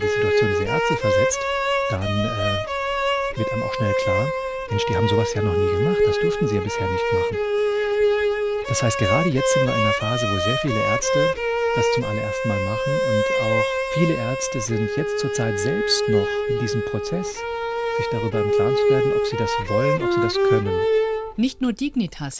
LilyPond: \new Staff \with { instrumentName = "violin" } { \time 4/4 \tempo 4 = 90 gis'4 ais'8 c''8 cis''4 dis''4 | cis''4 c''2 ais'4 | gis'2 ais'4 gis'4~ | gis'4 cis''4 c''8 cis''8 dis''4 |
cis''8 c''8 ais'4 c''2~ | c''2 gis'2~ | gis'2 ais'4. gis'8~ | gis'4 ais'8 c''8 f'8 g'8 a'4 | }